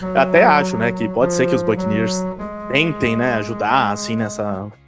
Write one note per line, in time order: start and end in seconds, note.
0.01 1.18 F#3
1.20 1.76 F3
1.76 2.34 F#3
2.38 4.57 G#3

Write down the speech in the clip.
Eu até acho, né, que pode ser que os Buccaneers tentem, né, ajudar, assim, nessa